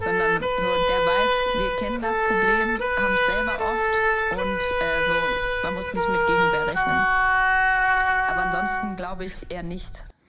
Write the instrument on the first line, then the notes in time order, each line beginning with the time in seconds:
oboe
0.00 A4
0.41 B4
2.02 A4
2.79 B4
3.59 A4
4.37 B4
5.95 A#4
6.74 F#4